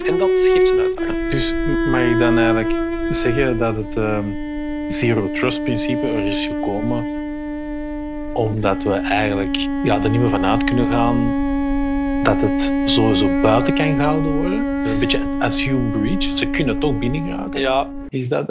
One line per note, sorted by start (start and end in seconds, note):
0.00 0.93 F#4
0.98 3.79 E4
3.79 8.55 D4
8.61 18.09 C#4